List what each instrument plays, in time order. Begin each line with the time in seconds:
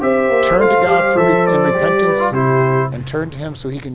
0.00 tuba C4, trombone G4, horn C5, trumpet E5
0.28 tuba A#3
0.55 tuba A3, trombone F4, trumpet F5
0.85 tuba G3, trombone G4
1.16 tuba F3, trombone A4, trumpet E5
1.46 trumpet D5
1.72 tuba G3, trombone G4
2.04 horn B4
2.18 trombone F4
2.30 tuba C3, trombone E4, horn G4, trumpet C5